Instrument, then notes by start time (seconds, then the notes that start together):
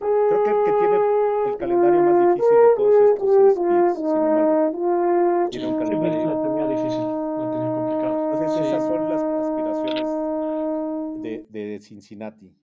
horn
0.01 G#4
1.60 F4
2.39 A#4
2.76 G#4
3.19 G4
3.55 F4
3.94 D#4
4.72 F4
5.52 D#4